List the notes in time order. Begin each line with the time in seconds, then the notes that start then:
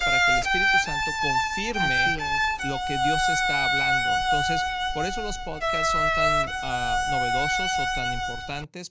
0.00 F5
0.44 G5
0.85 A5
1.74 G5
2.18 A5
2.58 F#5
5.60 E5
6.46 F#5